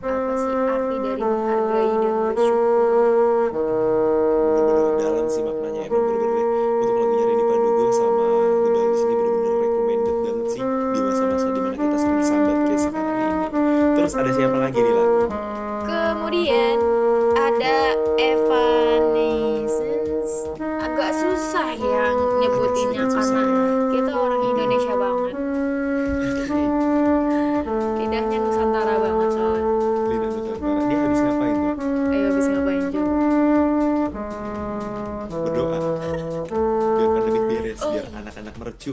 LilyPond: \new Staff \with { instrumentName = "bassoon" } { \time 4/4 \tempo 4 = 51 c'4 a4 ais4 dis4~ | dis4 ais2.~ | ais4 c'4 d'4 dis'8 d'8 | c'8 ais8 gis4 ais4 dis4~ |
dis4. dis'4 b4 c'8~ | c'8 b4 cis'4 d'4 a8~ | a2 d'4 cis'4 | d'4 gis4 e4 a4 | }